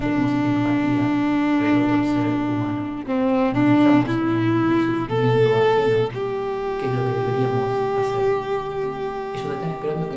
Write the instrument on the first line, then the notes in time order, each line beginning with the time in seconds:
violin
0.00 D4
3.06 C4
3.54 D4
4.07 E4
5.08 A4
6.13 G4